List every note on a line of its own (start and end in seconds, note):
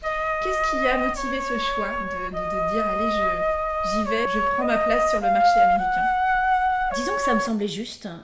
0.02 1.15 D#5
1.15 2.31 C#5
2.32 4.05 D#5
4.05 4.61 C#5
4.61 5.19 D#5
5.21 5.77 F5
5.77 6.90 F#5
6.90 7.48 C#5